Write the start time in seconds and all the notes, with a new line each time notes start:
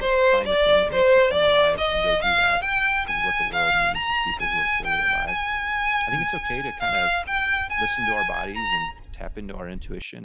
0.00 C5
0.45 D5
0.92 C5
1.31 D5
1.78 D#5
2.21 F5
2.61 G5
3.08 G#5
3.52 F5
3.94 A#5
4.39 G#5
4.84 G5
5.27 G#5
6.79 F5
7.27 G5
7.69 G#5
8.54 A#5